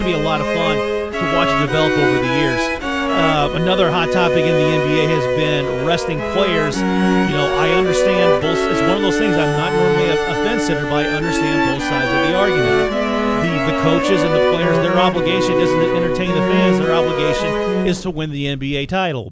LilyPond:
<<
  \new Staff \with { instrumentName = "violin" } { \time 4/4 \tempo 4 = 107 dis''2 e''4 fis''4 | gis''4 fis''8 e''8 dis''2~ | dis''2. e''4 | fis''2 d''4 e''4 |
fis''2.~ fis''8 g''8 | a''4 g''4 fis''4 e''4~ | e''4 d''4 cis''4 b'4~ | b'4 cis''4 dis''2 | }
  \new Staff \with { instrumentName = "violin" } { \time 4/4 c''2 cis''4 b'4~ | b'4 cis''4 b'2~ | b'1 | ais'4 cis''4 b'4 a'4~ |
a'1~ | a'4 b'8 cis''8 d''2 | cis''4. b'4 ais'8 fis'4~ | fis'4 ais'4 b'2 | }
  \new Staff \with { instrumentName = "viola" } { \time 4/4 gis'2. fis'4 | e'4 cis'4 fis'2~ | fis'2. gis'4 | cis'4 fis'4. g'8 fis'8 e'8 |
d'1 | e'4 d'8 e'8 fis'4 b4 | cis'4 d'8 fis'8 g'8 fis'8 dis'4~ | dis'4 fis'2 gis'4 | }
  \new Staff \with { instrumentName = "cello" } { \time 4/4 gis2 cis'4 dis'4 | e'4 ais4 b2~ | b2 ais4 gis4 | fis4 ais4 b4 cis'4 |
d'4 d4 d'2 | cis'4 b4. a8 gis4 | ais4 b4 e8 fis8 b,4~ | b,4 fis4 b8 ais8 gis8 fis8 | }
>>